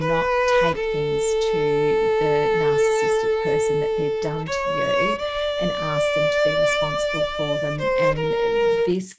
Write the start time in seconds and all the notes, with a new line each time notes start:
0.00 B4
0.75 A4
4.46 C#5
5.19 D5
7.78 C5
8.15 A#4